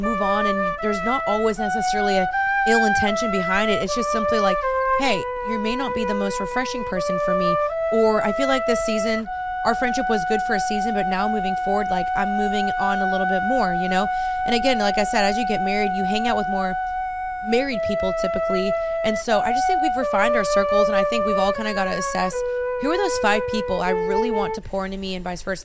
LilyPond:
\new Staff \with { instrumentName = "flute" } { \time 4/4 \tempo 4 = 78 d''4 e''4 fis''4 g''4 | e''4 d''4 c''8 b'4.~ | b'4 d''4 e''2 | fis''1~ |
fis''1~ | fis''2. e''4~ | e''4 fis''4 d''2 | cis''4 b'2 a'4 | }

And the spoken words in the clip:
move on and there's not always necessarily a ill intention behind it. It's just simply like, hey, you may not be the most refreshing person for me or I feel like this season our friendship was good for a season, but now moving forward, like I'm moving on a little bit more, you know? And again, like I said, as you get married, you hang out with more married people typically. And so I just think we've refined our circles and I think we've all kind of got to assess who are those five people I really want to pour into me and vice versa